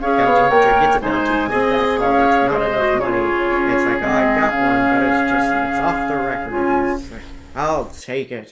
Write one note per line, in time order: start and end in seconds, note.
0.00 0.25 C#4
0.00 0.51 G#4
0.00 1.01 C#5
0.00 0.49 F5
0.25 0.49 B3
0.49 0.99 A#3
0.49 1.00 A#4
0.49 0.99 G5
1.00 1.51 G#3
1.00 1.48 D#4
1.00 1.49 C5
1.00 1.99 G#5
1.48 2.00 C4
1.48 2.73 G#4
1.48 1.99 D#5
1.99 2.50 C#4
1.99 2.50 C#5
1.99 2.49 F5
2.50 3.00 G#3
2.50 3.00 C5
2.50 2.99 D#5
2.76 3.01 F#4
2.99 3.50 C#3
2.99 4.00 F4
2.99 7.01 G#4
2.99 3.99 C#5
3.50 4.00 C#4
4.00 4.51 G#3
4.00 4.50 C4
4.00 4.50 D#5
4.50 6.50 C#3
4.50 6.48 C#4
4.50 6.50 F5
6.48 7.00 C#4
6.48 6.98 F4
6.48 7.00 G#5